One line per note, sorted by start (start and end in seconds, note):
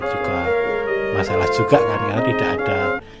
0.00 0.20 C#4
0.00 0.43 G#4
0.00 1.26 C#5
0.00 0.86 F5
0.23 0.43 C4
0.43 0.65 A#3
0.43 1.27 A#4
0.67 0.87 G#3
0.86 1.28 G3
0.86 1.25 D#5
1.25 1.71 A3
1.25 2.13 F4
1.25 1.69 C5
1.25 1.68 F5
1.71 2.12 A#3
1.71 2.14 A#4
1.71 2.14 C#5
2.12 2.55 C4
2.12 2.57 D#4
2.12 2.99 G#4
2.12 2.58 D#5
2.57 2.76 C#4
2.57 2.99 C#4
2.57 2.99 F5
2.76 2.98 C4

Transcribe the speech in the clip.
juga masalah juga kan karena tidak ada